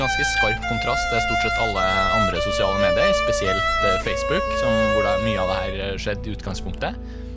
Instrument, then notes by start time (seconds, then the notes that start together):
violin
0.00 G5
0.62 F5
1.74 E5
2.34 D5
3.44 E5
4.04 C#5